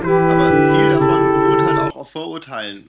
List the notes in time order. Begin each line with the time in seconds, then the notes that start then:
0.00 E3 E4 G4 B4
0.48 D3
0.95 C#3 A4